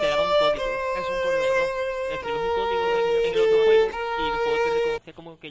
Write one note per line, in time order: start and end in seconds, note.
0.00 0.56 D5
0.57 2.22 C5
2.22 3.33 A#4
3.33 3.89 A4
3.92 4.98 A#4